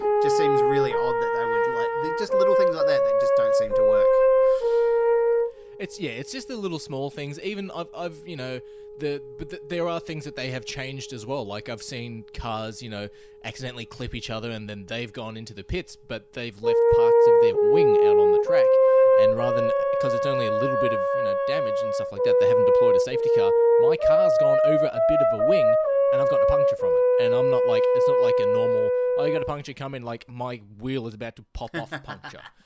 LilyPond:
\new Staff \with { instrumentName = "horn" } { \time 4/4 \tempo 4 = 65 gis'4 ais'4. c''8 cis''4 | c''4 ais'4 gis'2~ | gis'1~ | gis'1~ |
gis'2 ais'4 gis'4 | c''4 cis''2. | b'4 ais'4 dis''4 e''8 dis''8 | cis''4 b'2. | }